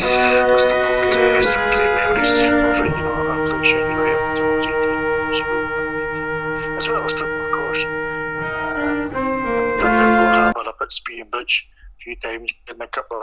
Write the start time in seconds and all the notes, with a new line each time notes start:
0.00 B3 F#4 D#5
0.70 F#4 B4
1.11 A#3
1.43 G#3 G#4 F5
2.14 A#3 D4 A#4
2.84 D#3 D#4 G5
8.41 D#4
8.75 D4
9.12 C4 C5
9.44 A#3
9.81 A3 F4 F5